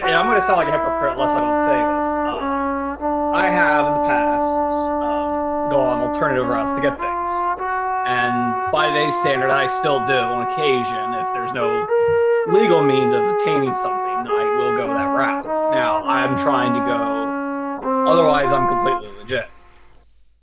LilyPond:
\new Staff \with { instrumentName = "trombone" } { \time 4/4 \tempo 4 = 101 fis'4 e'4 d'2 | cis'4 d'2.~ | d'2~ d'8. cis'4 f'16~ | f'8. fis'2 f'4 fis'16~ |
fis'2.~ fis'8 gis'8 | ais'4 gis'2 fis'4 | gis'4 cis'4 dis'4 cis'4~ | cis'2 c'4 f'4 | }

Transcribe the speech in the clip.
I'm gonna sound like a hypocrite unless I don't say this. Uh, I have in the past um, go on alternative routes to get things, and by today's standard, I still do on occasion. If there's no legal means of obtaining something, I will go that route. Now I'm trying to go, otherwise I'm completely legit.